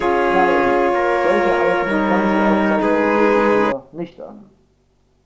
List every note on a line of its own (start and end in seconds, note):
0.00 0.93 C#4
0.00 1.85 F4
0.00 0.94 G#4
0.00 2.81 C#5
0.93 1.85 A#3
0.93 2.81 A#4
1.85 2.79 G3
1.85 3.72 D#4
2.81 3.72 G#3
2.81 3.72 G#4
2.81 3.72 B4